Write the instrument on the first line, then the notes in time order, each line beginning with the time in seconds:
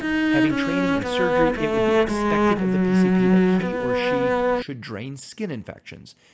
cello
0.00 D#4
0.50 C#4
1.02 B3
1.56 A3
2.07 G#3
2.56 F#3
3.62 B3